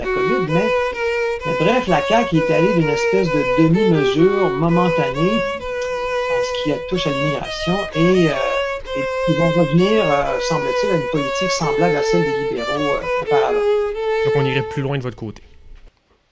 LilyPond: \new Staff \with { instrumentName = "violin" } { \time 4/4 \tempo 4 = 129 fis'4 b'4 ais'4 b'4 | cis''4 b'4 ais'4 b'4 | a'8 g'8 fis'4 b'4 cis''4 | b'2. cis''4 |
dis''4 cis''8 dis''8 cis''4 c''4~ | c''4 cis''4 b'2 | cis''4 a'2 d''8 cis''8 | b'8 a'8 gis'4 a'2 | }